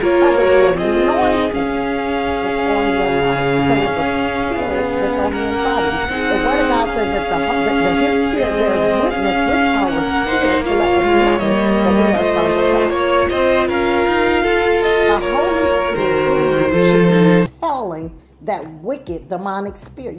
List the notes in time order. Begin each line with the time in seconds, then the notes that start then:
0.00 A#3 F4 A#4 C#5
0.36 F#4
0.74 C4 F4 G#4 D#5
1.16 D#4
1.51 C#4 F5
3.05 C#3
3.85 C#4
4.55 B3
5.31 A#3 A#4 F#5
6.08 C4 D#4 G#4
6.83 C#4 F5
8.34 G#3 C4 D#5
9.10 C#4 F5
9.87 A#3 A#4 F#5
10.26 D#4 C5
10.64 F4 C#5 F5
11.02 G#3
11.38 G3 A#3 D#5
12.16 A3 F4 C5
12.89 A#3 C#5
13.29 C4 C5 D#5
13.68 C#4 A#4 F5
14.07 D#4
14.42 F4 A4
14.82 D#5
15.17 A#3 A#4 C#5
15.95 D#3 F#4 C5
16.72 F3 F4 A4
17.08 D#4